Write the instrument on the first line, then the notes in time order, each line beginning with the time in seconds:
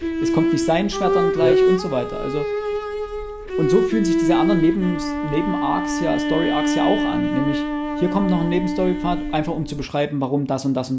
viola
0.01 E4
0.92 G4
1.34 F#4
1.78 G#4
3.48 F#4
3.90 E4
4.79 D4